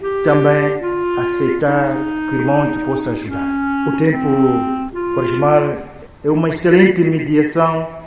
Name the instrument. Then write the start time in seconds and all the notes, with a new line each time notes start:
clarinet
0.00 G4
0.80 F4
1.63 D#4
3.27 C#4
4.08 C4
4.92 F4